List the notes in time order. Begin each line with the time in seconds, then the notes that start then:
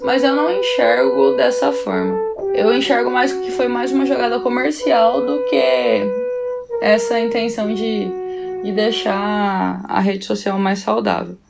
0.00 B4
1.90 A4
2.38 G4
2.83 F#4
4.79 B4
6.69 A#4
7.61 F#4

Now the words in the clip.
Mas eu não enxergo dessa forma. Eu enxergo mais que foi mais uma jogada comercial do que essa intenção de, de deixar a rede social mais saudável.